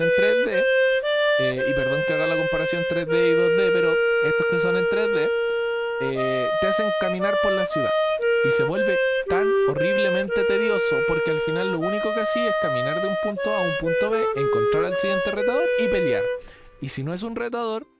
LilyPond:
\new Staff \with { instrumentName = "clarinet" } { \time 4/4 \tempo 4 = 117 b'4 c''4 d''4 c''4~ | c''2 ais'2~ | ais'1 | dis''2 d''4 dis''4 |
ais'4 c''4 g'4 c''4 | ais'2. dis''4~ | dis''2 cis''4 b'8 a'8 | gis'4 cis''4 b'2 | }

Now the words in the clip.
en 3D, eh, y perdón que haga la comparación 3D y 2D, pero estos que son en 3D, eh, te hacen caminar por la ciudad. Y se vuelve tan horriblemente tedioso porque al final lo único que hacía es caminar de un punto A a un punto B, encontrar al siguiente retador y pelear. Y si no es un retador,